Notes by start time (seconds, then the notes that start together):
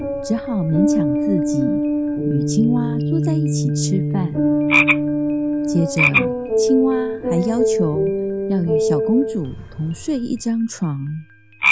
0.00 C#4
0.73 D4
2.16 D3
4.34 D4
5.75 C#4
6.16 B3
6.48 A3
7.23 B3
7.55 A3
7.93 G3
8.66 A3